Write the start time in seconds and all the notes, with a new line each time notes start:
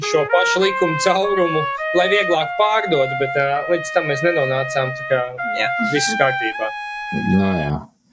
0.01 G#4
0.28 A#4
0.60 C5
1.22 C#5
1.77 D#5
2.39 F5
3.54 D#5
5.37 F5
5.94 G5
6.52 G#5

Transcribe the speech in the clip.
šo pašu likumu caurumu, lai vieglāk pārdot, bet uh, līdz tam mēs nenonācām, tā kā Jā. viss kārtībā. Nu, jā.